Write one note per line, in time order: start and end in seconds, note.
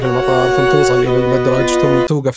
0.00 1.04 A#3
0.00 1.57 F#4
0.00 1.06 C#5
0.00 1.06 F#5
1.04 2.07 B3
1.04 2.07 B4
1.04 2.07 D#5
1.57 2.07 F4